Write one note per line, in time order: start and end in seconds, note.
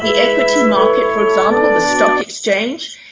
0.00 0.75 G#3
0.00 1.48 E4
0.00 1.13 B4
0.00 0.74 E5
0.75 1.48 A3
0.75 1.50 C#5
1.13 1.87 A4
1.48 2.21 B3
1.48 2.21 D5
1.54 2.21 D4
1.88 2.21 F#4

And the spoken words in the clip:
the equity market, for example, the stock exchange,